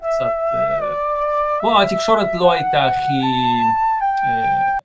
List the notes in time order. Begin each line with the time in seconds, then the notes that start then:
0.00 E5
0.80 D5
1.59 E5
2.41 F#5
3.21 A5
4.00 G5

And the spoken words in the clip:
קצת, בוא, התקשורת לא הייתה הכי,